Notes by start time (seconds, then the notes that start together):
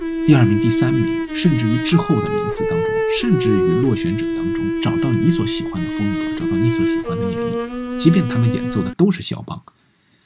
0.00 E4
1.28 D#4
1.91 G#4
2.56 A4
3.19 F#4
3.85 E4
5.74 D#4
6.40 E4
7.04 A#3
7.68 B3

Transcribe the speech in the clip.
第二名、第三名，甚至于之后的名次当中，甚至于落选者当中，找到你所喜欢的风格，找到你所喜欢的演绎。即便他们演奏的都是肖邦，